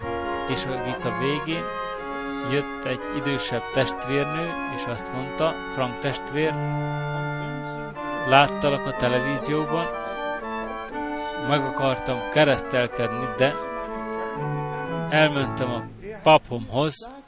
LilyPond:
<<
  \new Staff \with { instrumentName = "oboe" } { \time 4/4 \tempo 4 = 121 ais'4. c''8 cis''4 dis''4 | f''2 dis''8 f''8 fis''4 | gis''2 fis''2~ | fis''4 f''2. |
a''4 ais''4 a''4 ais''8 a''8 | g''4 a''8 g''8 fis''2 | g''4 fis''8 e''8 d''4 e''8 d''8 | cis''4 b'2 a'4 | }
  \new Staff \with { instrumentName = "flute" } { \time 4/4 f'4 fis'4 gis'8 ais'8 c''4 | cis''2 b'4 ais'4 | dis''4 cis''8 b'8 a'2~ | a'1 |
d''4 dis''2 d''4~ | d''4 cis''4 a'2 | b'4 cis''4 b'2 | a'2 gis'4 e'4 | }
  \new Staff \with { instrumentName = "trombone" } { \time 4/4 cis'4. dis'8 f'4 gis'4~ | gis'2. fis'4~ | fis'4 f'4 cis'2~ | cis'4 d'2. |
f'4 g'4 c'4 g'8 f'8 | e'8 d'8 e'4 d'2~ | d'4 cis'4 fis'4 e'4~ | e'4 fis'4 e'8 d'8 cis'4 | }
  \new Staff \with { instrumentName = "double bass" } { \time 4/4 ais8 gis8 fis4 f8 fis8 gis4 | cis'2 d'4 dis'8 cis'8 | b4 cis'4 fis2~ | fis4 d2. |
d'4 g4 a4 ais4~ | ais4 a4 d'4 cis'4 | b4 ais4 b8 a8 gis4 | a4 d4 e4 a,4 | }
>>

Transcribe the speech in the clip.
és egész a végén jött egy idősebb testvérnő, és azt mondta, Frank testvér, láttalak a televízióban, meg akartam keresztelkedni, de elmentem a papomhoz,